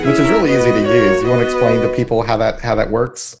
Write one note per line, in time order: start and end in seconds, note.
0.00 0.40 C#4
0.00 0.43 E4
0.00 0.20 G#4
0.00 0.45 E5
0.23 0.43 A#4
0.40 0.80 B3
0.40 2.06 F#4
0.40 0.83 B4
0.40 0.85 D#5
0.83 1.22 A#3
0.83 1.24 C#5
1.22 2.03 B3
1.22 2.07 B4
1.22 2.05 D#5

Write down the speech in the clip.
Which is really easy to use. You want to explain to people how that how that works?